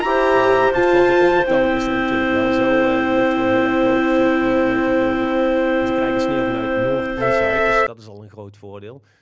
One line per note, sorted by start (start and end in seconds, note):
0.00 0.71 E4
0.00 0.73 G4
0.00 7.87 C5
0.00 0.71 A#5
0.71 1.43 F4
0.71 1.45 F4
0.71 1.45 A5
1.45 7.87 C4
1.45 7.17 E4
1.45 7.17 G5
7.17 7.87 A4
7.17 7.87 E5